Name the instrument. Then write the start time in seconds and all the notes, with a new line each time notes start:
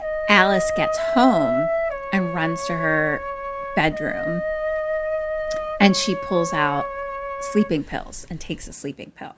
flute
0.00 D#5
0.96 E5
1.90 C#5
3.89 D#5
5.79 C#5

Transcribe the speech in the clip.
Alice gets home and runs to her bedroom and she pulls out sleeping pills and takes a sleeping pill.